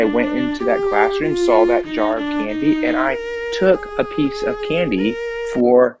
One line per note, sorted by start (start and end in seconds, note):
0.00 0.59 D4
0.59 1.21 G4
1.21 1.84 F4
1.84 2.16 D#4
2.17 2.47 D4
2.47 3.08 D#4
3.08 3.70 A#4
3.73 4.98 G#4
4.98 5.61 A#4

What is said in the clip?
I went into that classroom, saw that jar of candy, and I took a piece of candy for